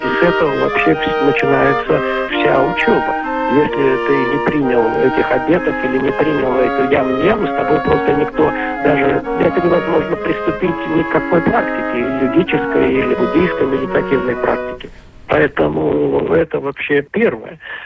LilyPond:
<<
  \new Staff \with { instrumentName = "flute" } { \time 4/4 \tempo 4 = 130 dis''4. f''8 g''4 f''4 | dis''4 f''4 g''4 a''4 | ais''2 g''2 | gis''2 f''4 dis''4 |
f''4 fis''4 gis''8 fis''8 f''4 | fis''8 f''8 dis''2 cis''4~ | cis''4 dis''4 e''4 fis''8 e''8 | dis''4 cis''2 dis''4 | }
  \new Staff \with { instrumentName = "oboe" } { \time 4/4 ais'4 c''8 d''8 dis''4 d''4 | c''4 ais'2 c''4 | d''2 ais'2 | gis'4 c''4 cis''4 dis''4 |
cis''2 gis'2 | cis''2 c''4 gis'4~ | gis'2. fis'4 | b'2 ais'4 b'4 | }
  \new Staff \with { instrumentName = "clarinet" } { \time 4/4 g'4 gis'4 ais'4. gis'8 | g'4 f'4 dis'2 | f'2 dis'2~ | dis'4 gis'2.~ |
gis'4 cis'4 dis'4 cis'8 dis'8 | cis'4 ais'4 gis'4 e'4~ | e'4 dis'4 cis'8 e'8 cis'4 | gis'2 fis'2 | }
  \new Staff \with { instrumentName = "bassoon" } { \time 4/4 dis'4 gis4 dis4 ais4 | c'4 d'4 dis'4 c'4 | ais2 dis4 dis'4 | c'4 gis4 cis'4 c'4 |
cis'8 c'8 ais4 c'4 cis'8 c'8 | ais8 gis8 fis4 gis4 cis4 | cis'4 c'4 cis'4 ais4 | gis8 fis8 e4 fis4 b,4 | }
>>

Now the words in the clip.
И с этого вообще начинается вся учеба. Если ты не принял этих обетов или не принял эту ям-ям, с тобой просто никто, даже это невозможно приступить ни к какой практике, йогической или буддийской медитативной практике. Поэтому это вообще первое.